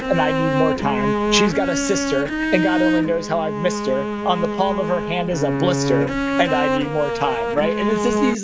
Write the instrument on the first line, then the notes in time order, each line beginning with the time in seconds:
cello
0.00 C4
0.80 G#3
1.51 C#4
2.28 D#4
3.03 G#3
5.32 C#3
6.08 C#4
6.46 C4
6.81 A#3
7.59 G#3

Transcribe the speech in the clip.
and I need more time. She's got a sister, and God only knows how I've missed her. On the palm of her hand is a blister, and I need more time, right? And it's just these